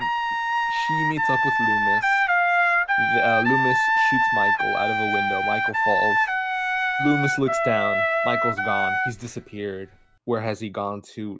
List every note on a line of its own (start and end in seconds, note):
0.00 1.14 A#5
1.16 2.02 A5
2.02 2.28 G5
2.28 2.85 F5
2.87 3.44 G5
3.45 4.58 A5
4.58 5.72 G5
5.73 6.27 A5
6.27 7.41 F#5
7.46 8.56 E5
8.56 9.13 F#5